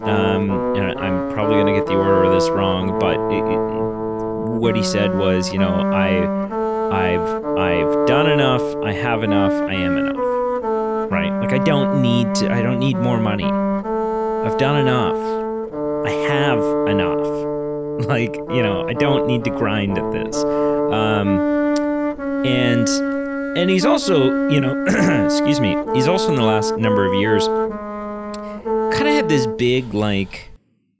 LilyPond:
\new Staff \with { instrumentName = "bassoon" } { \time 4/4 \tempo 4 = 65 a,8 b,8 cis8 d8 e4 a,4~ | a,4 fis4 g4 a4 | d2 d'8 cis'8 b8 a8 | g2 fis8 g8 a4~ |
a4 d2. | e8 d8 cis8 a,8 d4 d'4 | cis'4.~ cis'16 d'16 cis'4 d'4 | a4 b8 a8 gis4 a4 | }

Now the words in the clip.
um, and I'm probably going to get the order of this wrong, but it, it, what he said was, you know, I, I've, I've done enough. I have enough. I am enough. Right? Like I don't need to. I don't need more money. I've done enough. I have enough. Like you know, I don't need to grind at this. Um, and and he's also, you know, excuse me, he's also in the last number of years kind of had this big like